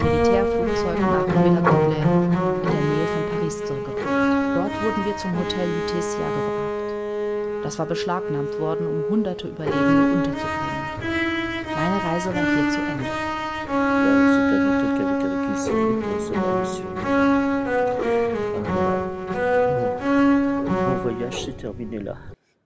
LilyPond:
\new Staff \with { instrumentName = "double bass" } { \time 4/4 \tempo 4 = 90 ais4 gis8 fis8 f8 dis8 f8 fis8 | gis2 cis'4 dis'4 | gis1~ | gis2~ gis8 cis'4 dis'8~ |
dis'8 e'4 dis'4 d'4 dis'8~ | dis'8 cis'2. a8 | gis8 fis4 cis'4 b8 ais8 gis8 | fis4 b4 cis'4 fis4 | }